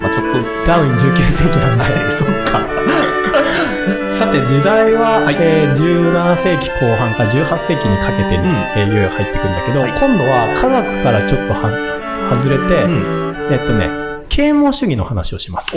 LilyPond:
<<
  \new Staff \with { instrumentName = "oboe" } { \time 4/4 \tempo 4 = 135 a'8 b'8 cis''4 d''4 e''4 | f''4 e''4 d''2 | fis''4 e''2 fis''4 | g''4 e''8 f''8 g''4 a''4~ |
a''4 ais''2 a''4 | g''8 a''8 ais''4 a''2 | g''2 fis''4 e''4 | d''4 e''4 fis''2 | }
  \new Staff \with { instrumentName = "clarinet" } { \time 4/4 e'4 a'2 b'8 cis''8 | d''4 cis''4 a'2 | b'2 a'2 | b'4 g'4 c''2 |
d''2. dis''8 d''8 | ais'8 c''8 d''2~ d''8 c''8 | b'2 a'2~ | a'4 g'4 a'2 | }
  \new Staff \with { instrumentName = "cello" } { \time 4/4 cis'8 d'8 e'4 f'4 g'4 | a'4. g'8 fis'4. e'8 | d'2 cis'4 d'4~ | d'4 c'2 f'4~ |
f'4 g'2.~ | g'2. fis'4 | d'2. cis'4 | d'4 cis'4 d'2 | }
  \new Staff \with { instrumentName = "cello" } { \time 4/4 a4. g8 f4 e4 | d4 a,4 d4 d'8 cis'8 | b8 a8 g4 a4 d4 | g4 c'8 d'8 e'8 c'8 f'8 e'8 |
d'8 c'8 ais8 a8 g4 c'8 d'8 | dis'4 d'8 c'8 d'4 d4 | g2 d'4 a8 g8 | fis4 e4 d2 | }
>>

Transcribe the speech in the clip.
まあちょっとですね。ダーウィン19世紀なんで、はい、そっか。さて、時代は、はいえー17世紀後半から18世紀にかけてに、うんえーいよいよ入っていくんだけど、はい今度は科学からちょっとは 外れて、うん。えっとね、啓蒙主義の話をします。